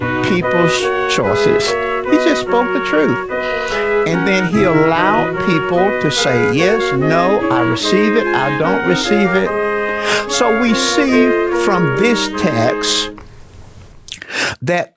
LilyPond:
<<
  \new Staff \with { instrumentName = "trumpet" } { \time 4/4 \tempo 4 = 146 b'4 dis''4 fis''4 e''4~ | e''4 dis''4 cis''2 | dis''4 e''4 fis''4 e''4 | dis''4 cis''4 dis''4 f''4 |
fis''8 f''8 dis''4 cis''4 dis''4 | gis''4 fis''4 f''4 dis''4~ | dis''4 f''4 cis''4 dis''4 | cis''2 c''2 | }
  \new Staff \with { instrumentName = "trumpet" } { \time 4/4 fis'4 b'4 cis''4 b'4 | cis''4 b'4 ais'2 | b'2 ais'4 gis'8 ais'8 | b'4 ais'4 b'2 |
cis''4 gis'4. ais'8 c''4~ | c''4 ais'4 gis'8 ais'8 c''4~ | c''4 cis''4 f'4 c''4 | ais'2 gis'2 | }
  \new Staff \with { instrumentName = "viola" } { \time 4/4 dis'4 fis'2 gis'4 | fis'1~ | fis'4 gis'4 cis'8 dis'8 e'4 | fis'2. gis'4 |
fis'4. dis'8 e'4 dis'4 | f'8 dis'8 cis'8 dis'8 f'8 g'8 gis'4~ | gis'2 ais'4 f'4~ | f'4 dis'2. | }
  \new Staff \with { instrumentName = "tuba" } { \time 4/4 b,4 b4 ais4 gis4 | ais4 b4 fis2 | b8 ais8 gis4 fis4 cis4 | dis8 e8 fis4 b4 ais8 gis8 |
ais4 c'4 cis'4 gis4~ | gis4 ais8 c'8 cis'4 gis4~ | gis4 cis'4 c'8 ais8 a4 | ais8 gis8 g4 gis2 | }
>>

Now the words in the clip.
people's choices. He just spoke the truth. And then he allowed people to say, yes, no, I receive it, I don't receive it. So we see from this text that